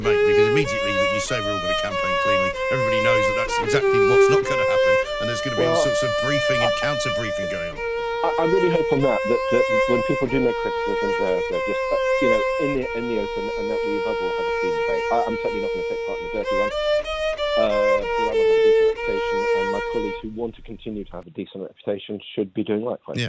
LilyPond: \new Staff \with { instrumentName = "violin" } { \time 4/4 \tempo 4 = 95 gis'4 cis''4 dis''4 cis''4 | c''4. ais'16 gis'16 g'4 c''4 | d''1~ | d''16 ais'2 c''4.~ c''16~ |
c''16 ais'2 c''4.~ c''16~ | c''16 ais'2.~ ais'8.~ | ais'2 c''8 d''8 dis''8 d''8 | c''8 ais'8 a'4 ais'2 | }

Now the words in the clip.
make because immediately that you say we're all going to campaign cleanly, everybody knows that that's exactly what's not going to happen. And there's going to be all sorts of briefing and counter briefing going on. I, really hope on that, that that when people do make criticisms, they're, they're just uh, you know in the in the open, and that we above all have a clean debate. I, I'm certainly not going to take part in a dirty one. Uh, because I want to have a decent reputation, and my colleagues who want to continue to have a decent reputation should be doing right, quite Yes.